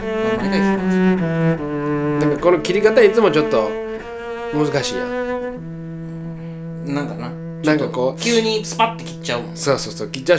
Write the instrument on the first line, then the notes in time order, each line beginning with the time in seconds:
cello
0.00 A3
0.40 G3
0.78 F#3
1.19 E3
1.57 D3
2.40 A3
4.00 A#3
4.78 B3
5.56 E3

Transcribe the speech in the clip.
まあ、毎回聞くなそれ、なんかこの切り方いつもちょっと難しいやん。なんかな。なんかこう。急にスパッて切っちゃうもんそうそうそう。切っちゃう。